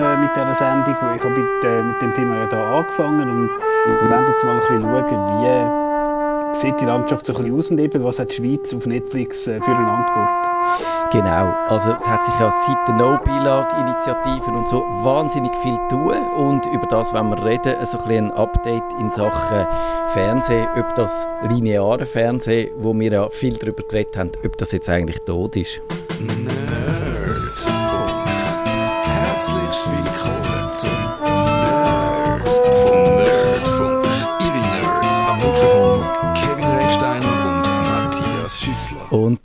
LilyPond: \new Staff \with { instrumentName = "trombone" } { \time 4/4 \tempo 4 = 50 e'4 g'2 a'4 | d'2 g'2 | f'4 e'4 f'4 e'4 | f'1 |
e'2 a'2~ | a'2. e'4~ | e'2 d'4 b4 | c'8 e'8 f'8 b8 e'8 d'8 cis'4 | }